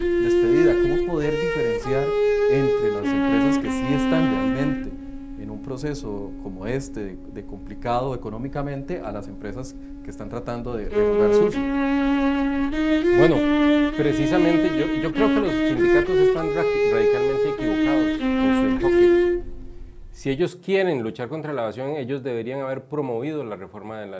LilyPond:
\new Staff \with { instrumentName = "viola" } { \time 4/4 \tempo 4 = 99 f'2 ais'4 gis'4~ | gis'4 cis'4 c'2 | cis'1~ | cis'1~ |
cis'2 gis4 cis'4~ | cis'4 dis'8 f'8 d'4 dis'4~ | dis'4 cis'8 dis'8 f'8 fis'8 gis'4~ | gis'4 dis'4 c'4 f'4 | }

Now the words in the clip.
despedida. ¿Cómo poder diferenciar entre las empresas que sí están realmente en un proceso como este, de, complicado económicamente, a las empresas que están tratando de, jugar sucio? Bueno, precisamente yo, yo, creo que los sindicatos están radicalmente equivocados en su enfoque. Si ellos quieren luchar contra la evasión, ellos deberían haber promovido la reforma de la